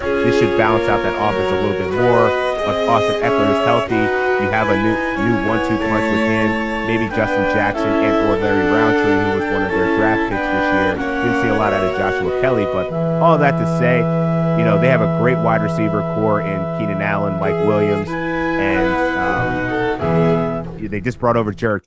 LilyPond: <<
  \new Staff \with { instrumentName = "clarinet" } { \time 4/4 \tempo 4 = 93 cis''2. dis''4~ | dis''4 e''4 fis''4 gis''4~ | gis''4 a''2 g''4 | e''4 fis''4. g''8 a''4 |
g''4 fis''4 e''8 fis''8 dis''4 | e''1~ | e''1 | gis''4 fis''2 e''4 | }
  \new Staff \with { instrumentName = "violin" } { \time 4/4 gis'4 ais'2 b'4 | dis''4 cis''4 b'2 | cis''2. b'4 | a'1 |
b'4 cis''2 b'4~ | b'1~ | b'2. gis'4 | b'2~ b'8 a'8 gis'4 | }
  \new Staff \with { instrumentName = "viola" } { \time 4/4 f'2 fis'2 | gis'2 fis'4 e'4~ | e'2. d'4 | e'4 d'2 e'4 |
d'4 cis'4 fis'2 | gis'1~ | gis'1 | e'2 dis'4 b4 | }
  \new Staff \with { instrumentName = "double bass" } { \time 4/4 cis'4 ais4 fis4 b4 | c'4 cis'4 dis'4 e'8 dis'8 | cis'8 b8 a2 b4 | cis'4 d'2 cis'4 |
b4 ais2 b4 | e1~ | e1~ | e4 b4 b,4 e4 | }
>>